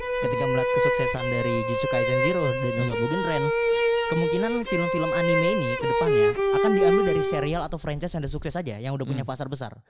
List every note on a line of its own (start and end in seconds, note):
0.00 1.15 B4
1.18 2.89 C5
2.89 4.62 A#4
4.65 5.79 C5
5.79 6.06 A#4
6.06 6.35 G#4
6.35 7.51 G4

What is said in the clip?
ketika melihat kesuksesan dari Jujutsu Kaisen Zero dan juga Mugen Train. Kemungkinan film-film anime ini ke depannya akan diambil dari serial atau franchise yang udah sukses saja, yang udah punya pasar besar.